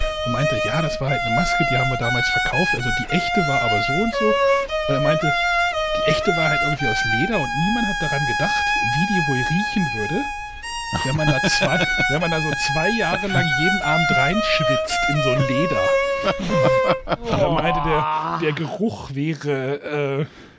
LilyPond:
\new Staff \with { instrumentName = "violin" } { \time 4/4 \tempo 4 = 113 dis''2 f''4.~ f''16 fis''16~ | fis''8. gis''8 fis''8 f''2 cis''16~ | cis''8. dis''4 f''4 dis''4 f''16~ | f''8. g''4 gis''2~ gis''16~ |
gis''1 | ais''4 gis''4 fis''4 gis''4~ | gis''4 fis''4 f''4 dis''4 | f''8 dis''8 cis''2 c''4 | }